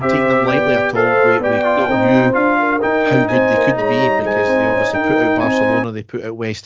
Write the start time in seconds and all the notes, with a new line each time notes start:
0.00 C4 G4 C5 E5
0.46 B3 D5 G5
0.93 A3 A4 C5 F5
1.38 B3 G4 D5 G5
1.64 F4
1.88 C4 D#4 C5
2.33 D4 F4 F5
2.59 A#4
2.81 D#4 G5
3.04 D4
3.27 C4 C5 G#5
3.53 A#3
3.76 G#3 C#5 A#5
3.98 G3
4.23 G#3 C5 G#5
4.47 C4
4.73 C#4
4.92 D#4 A#4 G5
5.39 C4 C5 G#5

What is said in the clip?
taken them lightly at all. We we No. knew how good they could be because they obviously put out Barcelona, they put out West